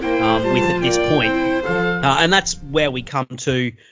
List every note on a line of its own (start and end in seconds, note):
0.00 0.22 A#3
0.00 0.41 E4
0.00 0.82 C5
0.00 0.42 G5
0.22 0.42 A3
0.42 0.62 G3
0.42 1.22 F4
0.42 0.80 A5
0.63 0.82 F3
0.80 1.22 A#3
0.80 1.22 D5
0.80 1.62 G5
1.22 1.63 C4
1.22 1.63 E4
1.22 2.03 C5
1.64 2.07 F3
1.64 2.05 A4
1.64 2.05 F5